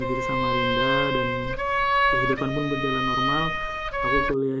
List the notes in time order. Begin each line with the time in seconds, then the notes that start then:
0.00 C5
1.57 C#5
2.36 D#5
3.92 C#5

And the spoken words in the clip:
Negeri Samarinda dan kehidupan pun berjalan normal. Aku kuliah